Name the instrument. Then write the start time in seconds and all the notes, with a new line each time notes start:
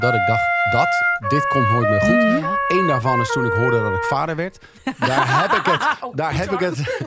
trumpet
0.00 F5
1.22 C#5
1.80 D#5
2.42 C#5
3.04 C5
3.28 A#4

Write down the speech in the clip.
Dat ik dacht: dat, dit komt nooit meer goed. Ja. Eén daarvan is toen ik hoorde dat ik vader werd. Daar heb ik het, daar heb ik het,